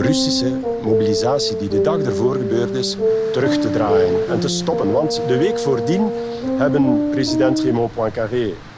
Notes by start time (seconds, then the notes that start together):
0.00 C4
0.62 A#3
0.83 A3
1.69 G3
2.98 A3
3.42 D4
3.86 A3
4.27 F3
4.71 A#3
6.42 C4
6.83 D4
7.26 D#4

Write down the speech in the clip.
Russische mobilisatie die de dag ervoor gebeurd is, terug te draaien en te stoppen. Want de week voordien hebben president Raymond Poincaré